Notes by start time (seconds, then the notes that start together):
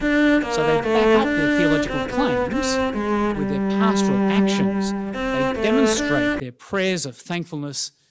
0.00 D4
0.42 A#3
0.83 A3
1.22 D4
1.88 C4
2.09 B3
2.51 C4
2.93 G#3
3.35 G3
5.13 C4
5.55 A3
5.97 D4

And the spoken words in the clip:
So they back up their theological claims with their pastoral actions. They demonstrate their prayers of thankfulness